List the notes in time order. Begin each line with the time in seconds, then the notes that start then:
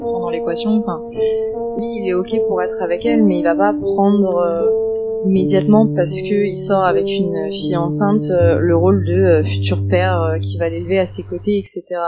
0.00 A#3
1.15 A3
1.53 A#3
2.29 A3
3.04 D4
3.80 G3
4.58 A3
5.35 D3
6.09 F#3
6.88 G3
7.59 D3
8.39 G2